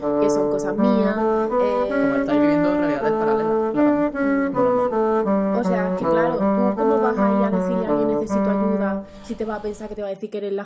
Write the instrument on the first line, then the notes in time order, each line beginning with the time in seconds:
bassoon
0.00 D3
0.76 G3
1.15 A3
1.48 B3
1.89 C#4
2.27 D4
3.00 A3
3.73 D4
4.13 C#4
4.53 B3
4.90 A3
5.24 G3
5.63 F#3
6.01 E3
6.38 G3
6.75 A3
7.16 G3
7.50 F#3
7.85 D3
8.28 G3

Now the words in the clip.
que son cosas mías. eh, Como estáis viviendo realidades paralelas, claramente. Mm. Bueno, no. O sea, es que Tú- claro, ¿tú cómo vas a ir a decirle a alguien necesito ayuda si te va a pensar que te va a decir que eres la